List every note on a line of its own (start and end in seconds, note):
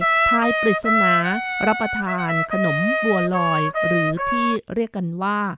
0.00 0.41 E5
0.41 0.82 D#5
0.84 1.23 E5
1.23 2.06 F#5
2.07 2.17 E5
2.18 2.28 F#5
2.28 2.48 E5
2.49 3.32 D#5
3.32 3.73 C#5
3.74 4.15 D#5
4.17 4.56 C#5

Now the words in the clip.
ทายปริศนารับประทาน ขนมบัวลอย หรือที่เรียกกันว่า